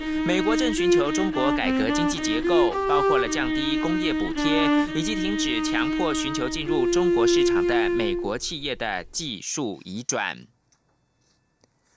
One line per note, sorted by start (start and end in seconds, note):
0.00 0.77 D#4
0.77 1.04 F4
1.05 1.33 D#4
1.34 1.61 D4
1.62 1.87 C4
1.87 2.14 D4
2.17 2.42 D#4
2.42 2.70 F4
2.73 3.25 G4
3.25 4.34 D#4
4.35 4.87 D4
4.87 6.64 D#4
6.66 8.30 F4